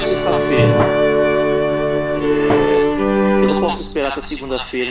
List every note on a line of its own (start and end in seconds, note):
0.00 2.96 D3
0.00 2.21 A3
0.00 2.95 F#4
0.00 2.20 D5
2.20 3.69 D4
2.20 2.94 A4
2.95 3.71 G3
2.95 3.69 G4
2.95 3.71 B4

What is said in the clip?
sexta-feira, é, eu não posso esperar até segunda-feira,